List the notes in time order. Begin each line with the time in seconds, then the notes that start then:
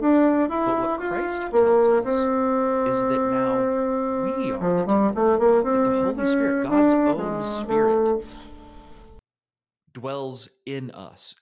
0.00 D4
0.49 E4
0.99 F4
1.52 A#3
2.03 C4
4.60 F3
4.86 G3
5.15 A3
5.38 A#3
5.63 C4
6.16 C#4
6.68 D4
7.16 G#3
7.66 A3